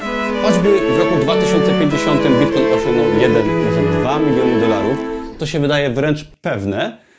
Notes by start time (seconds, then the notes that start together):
0.00 G#3 B3 B4 E5
0.33 D5
0.62 A3 E4 A4 C#5
1.27 F#3 A3 D5
1.89 G#3 E4 B4 E5
2.20 D5
2.50 A3 A4 C5
2.82 D3 F4 B4
3.43 E3 E4 G#4
3.78 D4
4.06 A3 C4 E4 A4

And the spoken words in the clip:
choćby w roku 2050 bitcoin osiągnął 1, może 2 miliony dolarów, to się wydaje wręcz pewne,